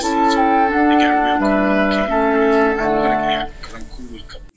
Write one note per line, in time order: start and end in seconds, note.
0.00 0.70 C#4
0.00 0.67 E4
0.00 1.39 A4
0.00 0.36 A5
0.36 0.71 G5
0.67 2.05 D4
0.67 1.40 F#5
0.74 1.39 D4
1.39 2.07 G3
1.39 2.09 B4
1.39 2.77 E5
2.07 2.76 A3
2.07 2.76 C#4
2.07 3.47 A4
2.76 3.46 D3
2.76 3.45 A3
2.76 3.49 F#5